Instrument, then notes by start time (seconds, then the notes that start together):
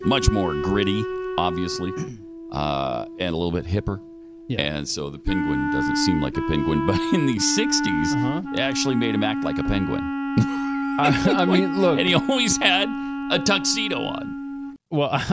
clarinet
0.00 F#4
2.10 E4
5.25 D4
6.32 E4
7.35 D4
8.41 C#4